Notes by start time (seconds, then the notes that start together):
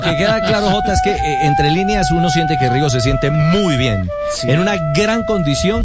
0.00 E5
0.58 F#5
1.17 G5
1.75 F#5
2.86 E5
4.07 D5
4.37 E5